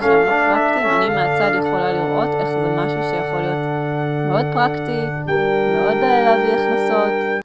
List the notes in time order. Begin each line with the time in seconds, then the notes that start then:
0.00 A3 C#4 A4 F5
0.29 D4
0.54 E5
0.82 C#4
1.07 D3 D4 F5
1.64 F#5
5.26 G3 A#4 G5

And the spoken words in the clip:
שהם לא פרקטיים, אני מהצד יכולה לראות איך זה משהו שיכול להיות מאוד פרקטי, מאוד uh, להביא הכנסות,